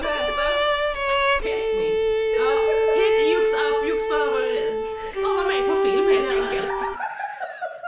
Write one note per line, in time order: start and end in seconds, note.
0.02 0.94 D5
0.94 1.41 C#5
1.41 5.13 A4
5.14 6.96 G4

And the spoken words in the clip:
nu heter. Hit me! Ja, hit Jux up, Jux behöver ja, vara med på film helt Ja. enkelt.